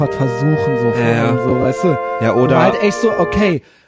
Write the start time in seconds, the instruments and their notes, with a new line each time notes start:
0.00 tuba G3, trombone A#3, horn A#4, trumpet D#5
1.17 tuba A3, trombone F4, horn C5, trumpet F5
2.35 tuba A#3, horn A#4, trumpet D5
2.93 horn G#4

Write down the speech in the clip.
was versuchen, so, vor Ja, allem, so, weißt du? Ja, Wo oder- man halt echt so, okay,